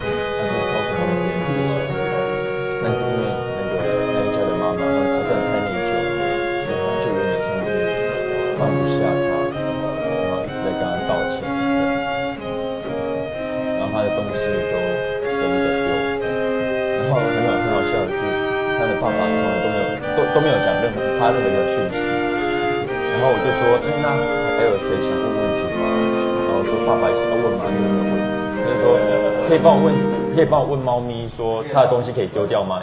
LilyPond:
<<
  \new Staff \with { instrumentName = "violin" } { \time 4/4 \tempo 4 = 63 dis''4 cis''2 dis''4~ | dis''4 f''2 dis''4~ | dis''4 cis''4 dis''4 fis''4 | f''4 dis''2. |
f''4 dis''4 f''4 g''4 | f''4 g''4 dis''4 f''4 | g''4 f''4 dis''2 | d''4 dis''4 c''4 ais'4 | }
  \new Staff \with { instrumentName = "clarinet" } { \time 4/4 b'2 ais'2 | gis'2 cis''4. c''16 ais'16 | c''4 gis'2.~ | gis'2. c''4 |
cis''4 c''4 ais'8 gis'8 g'4 | c''4 d''4 c''4 ais'8 gis'8 | g'8 a'8 ais'8 gis'8 g'4 f'4~ | f'4 dis'2. | }
  \new Staff \with { instrumentName = "horn" } { \time 4/4 gis'2 fis'2 | dis'4 cis'8 dis'8 f'4 ais'4 | gis'8 fis'8 f'4 dis'8 cis'8 dis'8 c'8 | cis'4 c'8 cis'8 dis'4 gis'4~ |
gis'4. g'8 f'4 dis'4~ | dis'4 d'4 g'4 f'4 | ais8 c'8 d'4 dis'4 c'4 | ais2 gis4 ais4 | }
  \new Staff \with { instrumentName = "double bass" } { \time 4/4 gis8 fis8 f8 cis8 fis4 b,4 | c'4 cis'8 c'8 ais8 gis8 fis4 | gis4 cis4 c'8 ais8 c'8 gis8 | cis'4 gis8 ais8 c'4 gis4 |
cis'4 c'4 d'4 dis'4 | a4 b4 c'4 d'4 | dis'4 ais4 c'4 a4 | ais4 g4 gis4 g4 | }
>>